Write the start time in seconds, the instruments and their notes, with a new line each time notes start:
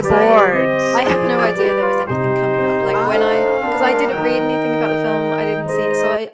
0.00 tuba G3, trombone G4, horn B4, trumpet D5
0.51 tuba C4, horn C5, trumpet D#5
1.03 tuba F3, trombone G#4, trumpet D5
1.55 tuba G3, trombone G4, horn B4
1.81 trombone F4
2.05 tuba C3, trombone D#4, horn G4, trumpet C5
2.57 tuba C4
2.82 tuba A#3
3.10 tuba A3, horn C5, trumpet F5
3.61 tuba A#3, trombone D4, horn A#4
4.11 tuba D#3, trombone D#4, trumpet G5
5.65 tuba G#3, horn C5, trumpet D#5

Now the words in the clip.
'cause I- bored. I had no idea there was anything coming up. Like when I because I didn't read Ah. anything about the film, I didn't see it. So I,